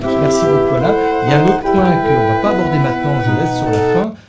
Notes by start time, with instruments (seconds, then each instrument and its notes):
0.00 tuba C4, saxophone E4, viola G4, flute E5
0.43 tuba B3
0.78 tuba A3, viola C5, flute F#5
1.23 saxophone D#4
1.61 tuba G3, saxophone E4, viola B4, flute G5
2.01 tuba A3
2.43 tuba B3, flute F#5
3.22 tuba B2, saxophone D#4
3.65 viola A4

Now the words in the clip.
à fait. Merci beaucoup Alain. Il y a un autre point qu'on ne va pas aborder maintenant, je laisse sur la fin,